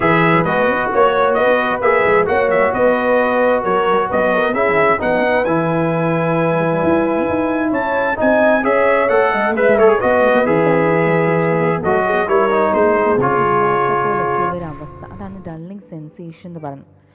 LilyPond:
<<
  \new Staff \with { instrumentName = "trumpet" } { \time 4/4 \tempo 4 = 132 e''4 dis''4 cis''4 dis''4 | e''4 fis''8 e''8 dis''2 | cis''4 dis''4 e''4 fis''4 | gis''1~ |
gis''4 a''4 gis''4 e''4 | fis''4 e''8 cis''8 dis''4 e''4~ | e''2 dis''4 cis''4 | c''4 cis''2. | }
  \new Staff \with { instrumentName = "horn" } { \time 4/4 b'2 cis''4 b'4~ | b'4 cis''4 b'2 | ais'4 b'8 ais'8 gis'4 b'4~ | b'1~ |
b'4 cis''4 dis''4 cis''4~ | cis''8 dis''8 e''4 b'2~ | b'2 a'8 gis'8 ais'4 | gis'1 | }
  \new Staff \with { instrumentName = "trombone" } { \time 4/4 gis'4 fis'2. | gis'4 fis'2.~ | fis'2 e'4 dis'4 | e'1~ |
e'2 dis'4 gis'4 | a'4 b'8 a'16 gis'16 fis'4 gis'4~ | gis'2 fis'4 e'8 dis'8~ | dis'4 f'2. | }
  \new Staff \with { instrumentName = "tuba" } { \time 4/4 e4 b4 ais4 b4 | ais8 gis8 ais4 b2 | fis4 b4 cis'4 b4 | e2. e'4 |
dis'4 cis'4 c'4 cis'4 | a4 gis8 a8 b4 e4~ | e2 fis4 g4 | gis4 cis2. | }
>>